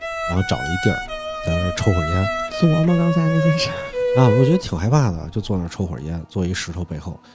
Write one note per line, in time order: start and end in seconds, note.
0.00 0.36 E5
0.36 1.07 F#5
1.07 1.79 D#5
1.79 2.50 E5
2.50 2.86 D#5
2.87 3.92 C#5
3.92 4.64 B4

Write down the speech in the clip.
然后找了一地儿，在那儿抽会儿烟。琢磨刚才那些事儿。啊，我觉得挺害怕的，就坐那儿抽会儿烟，坐一石头背后